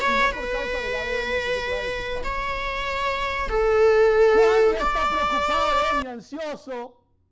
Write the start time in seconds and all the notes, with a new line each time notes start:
0.00 C#5
0.31 B4
2.23 C#5
3.49 A4
4.79 D5